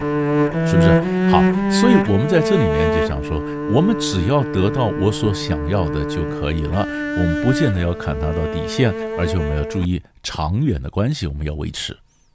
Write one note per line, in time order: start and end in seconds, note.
0.00 0.51 D3
0.52 1.03 E3
1.03 1.53 F#3
1.53 2.05 G3
2.06 3.09 A3
3.10 6.72 D3
6.74 7.74 D4
7.74 9.81 A3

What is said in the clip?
是不是好？所以我们在这里面就想说，我们只要得到我所想要的就可以了。我们不见得要砍它到底线，而且我们要注意长远的关系，我们要维持。